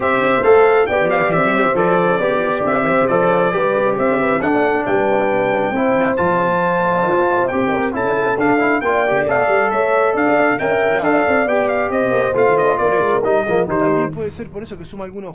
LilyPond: <<
  \new Staff \with { instrumentName = "trumpet" } { \time 4/4 \tempo 4 = 136 e''4 f''4 g''8 f''8 e''4 | d''2 e''4 d''4~ | d''4 e''4 fis''4 g''4~ | g''2 a''2~ |
a''4 g''4 a''4 f''4 | g''4 f''4 e''4 f''4 | g''4 f''4 g''8 f''8 dis''4 | f''8 dis''8 d''4 dis''4 c''4 | }
  \new Staff \with { instrumentName = "horn" } { \time 4/4 c''2 d''4. c''8~ | c''4 d''4. c''4. | b'4 c''8 b'8 a'4 b'4~ | b'4 c''2.~ |
c''4. ais'8 a'2 | d''2 cis''4 d''4 | e''4 d''2 c''4~ | c''4 ais'4. gis'8 g'4 | }
  \new Staff \with { instrumentName = "trombone" } { \time 4/4 g'4 a'4 g'2 | a'4 g'2 a'4 | g'2 d'2~ | d'4 e'4 f'2~ |
f'4 g'4 e'4 d'8 e'8 | f'8 g'8 a'2. | ais'4 a'4 g'2 | f'2 dis'8 ais8 dis'4 | }
  \new Staff \with { instrumentName = "tuba" } { \time 4/4 c'4 a4 b4 c'4 | f4 b4 c'4 f4 | g4 c'4 d'4 g4~ | g4 c'4 f2 |
f'4 c'4 cis'4 d'4 | ais4 a8 g8 a4 d'4 | cis'4 d'8 c'8 b4 c'8 ais8 | a4 ais8 gis8 g8 f8 dis4 | }
>>